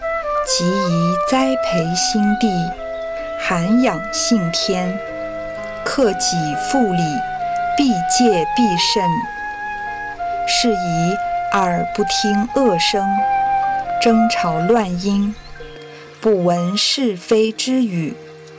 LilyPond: \new Staff \with { instrumentName = "flute" } { \time 4/4 \tempo 4 = 130 e''8 d''8 c''4 d''4 e''4 | fis''2 e''2~ | e''1~ | e''4 fis''2. |
f''4 fis''4 gis''4 ais''4 | gis''2 f''2~ | f''2 g''4 gis''4 | g''2 f''2 | }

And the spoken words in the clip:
即宜栽培心地，涵养性天，克己复礼，必戒必慎。是以耳不听恶声，争吵乱音，不闻是非之语，